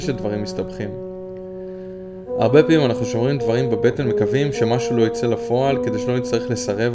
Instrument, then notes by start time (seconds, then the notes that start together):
tuba
0.00 F#3
2.26 B3
3.37 A#3
3.99 G#3
4.53 A#3
5.67 B3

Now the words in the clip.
שדברים מסתבכים. הרבה פעמים אנחנו שומרים דברים בבטן מקווים שמשהו לא יצא לפועל כדי שלא נצטרך לסרב